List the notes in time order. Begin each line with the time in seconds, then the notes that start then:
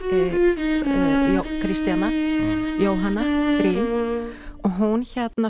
0.00 F#4
0.31 F4
0.57 D#4
0.83 C#4
1.44 D#4
3.18 D4
3.73 A#3